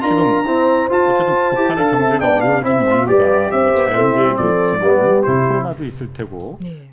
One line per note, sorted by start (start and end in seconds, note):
0.00 0.45 D4
0.00 0.43 F4
0.00 0.45 A#4
0.00 0.89 A#5
0.45 0.89 C4
0.45 0.89 E4
0.45 1.76 C5
0.89 1.54 F4
0.89 1.56 F4
0.89 2.20 A5
1.55 1.76 E4
1.55 1.76 G4
1.76 1.98 D4
1.76 2.19 A4
1.76 1.98 F5
1.98 2.20 C4
1.98 2.19 E5
2.19 2.62 B3
2.19 2.62 D4
2.19 2.63 D5
2.19 2.40 G5
2.40 2.62 F5
2.62 3.06 C4
2.62 2.83 E4
2.62 3.07 C5
2.62 3.07 E5
2.90 3.06 F4
3.06 3.51 G3
3.06 3.91 G4
3.06 3.52 B4
3.06 3.51 D5
3.51 3.73 C4
3.51 3.95 C5
3.51 4.36 E5
3.74 3.94 B3
3.91 4.15 A3
3.91 4.78 C4
3.91 4.38 E4
4.15 4.37 G3
4.36 4.81 F3
4.36 4.81 A4
4.36 5.23 D5
4.81 5.24 G3
4.81 5.26 B3
4.81 5.68 G4
5.23 5.70 C3
5.23 5.69 E4
5.23 5.66 C5